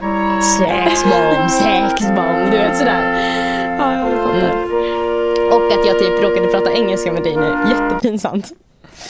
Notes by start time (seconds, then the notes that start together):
0.00 G3 E4 C#5 A#5
0.66 G#3 F4 C5 G#5
1.02 A#3
1.32 C4 E4 G5
1.81 A#4
1.99 F3 C4 A4 F5
3.99 A3 F4 C5
4.68 A#3 A#4 D5
7.33 D4 F4 A#4
7.67 G#3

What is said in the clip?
sex bomb sex bomb du vet sådär Ja, ja, jag fattar. Mm. Och att jag typ råkade prata engelska med dig nu jättepinsamt